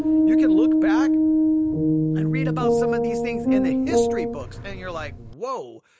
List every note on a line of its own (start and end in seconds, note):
0.00 1.72 D#4
1.72 2.59 D#3
2.60 3.45 A#3
3.45 3.88 C4
3.90 4.34 A#3